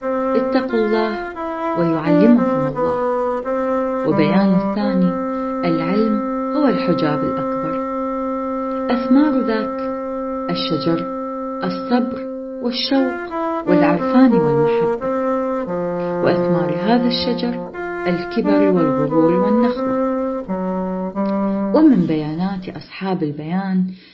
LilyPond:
\new Staff \with { instrumentName = "bassoon" } { \time 4/4 \tempo 4 = 88 c'4 f'4 e'4 d'8 c'8 | b4 c'4 g4 c'4~ | c'1~ | c'1~ |
c'2. f'8 e'8 | d'8 c'8 ais4 c'4 f4~ | f2 f'4 d'8 c'8 | b4 c'4 fis4 g4 | }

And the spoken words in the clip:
اتقوا الله ويعلمكم الله. وبيان الثاني العلم هو الحجاب الأكبر. أثمار ذاك الشجر الصبر والشوق والعرفان والمحبة. وأثمار هذا الشجر الكبر والغرور والنخوة. ومن بيانات أصحاب البيان